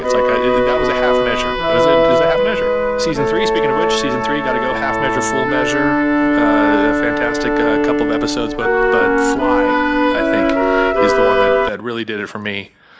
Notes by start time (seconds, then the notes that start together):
0.00 B3 F#4 B4 D#5
0.79 B2
1.58 E3 E4 E5
2.34 G#3 B4
3.13 A3 A4 C#5
4.69 A2
5.45 D3 D4 F#5
8.58 A#3 F#4
9.00 C#4
9.36 B3 D4 B4
10.13 C#4 E4 E5
10.55 F#4 A#4
10.93 B3 G4 B4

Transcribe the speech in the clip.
It's like a, it, that was a half measure. It was a, it was a half measure. Season three. Speaking of which, season three got to go half measure, full measure. Uh, a fantastic uh, couple of episodes, but but Fly, I think, is the one that that really did it for me.